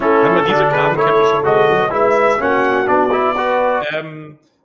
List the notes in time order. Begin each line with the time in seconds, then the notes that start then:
0.00 A3 C#4 E4 A4
0.47 D3 D4 F#4
0.70 G#4 B4
0.95 A3 E4 A4 C#5
1.43 G#3 F#4 D#5
1.70 F#3
1.89 G#3 E4 B4 E5
2.38 A#3 C#4 F#4 F#5
2.86 B3 D4 D5
3.11 E4
3.34 F#4 B4